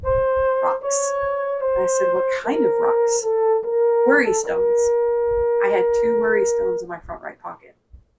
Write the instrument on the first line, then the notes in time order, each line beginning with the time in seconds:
horn
0.03 C5
0.82 C#5
1.61 C5
2.44 A#4
3.22 A4
3.63 A#4
4.24 A4
4.45 A#4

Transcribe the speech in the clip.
rocks. And I said, "What kind of rocks?" Worry stones. I had two worry stones in my front right pocket.